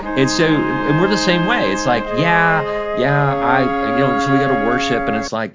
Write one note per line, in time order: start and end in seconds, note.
0.00 3.24 G#3
0.00 2.06 D#4
0.00 3.28 C5
0.00 2.05 G#5
2.05 5.28 G#4
2.05 3.22 D#5
3.22 5.28 C#4
3.22 5.28 C#5
3.22 5.27 F5